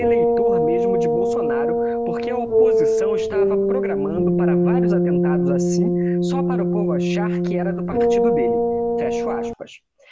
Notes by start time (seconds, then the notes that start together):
0.00 A#3
2.48 A3
3.31 G3
4.16 F3
7.92 A#3